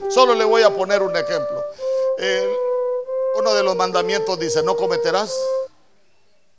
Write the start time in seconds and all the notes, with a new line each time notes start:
0.00 G4
0.87 D5
1.78 C5
2.19 B4
3.05 C5
3.71 A#4
3.90 A4
4.35 A#4
5.26 C5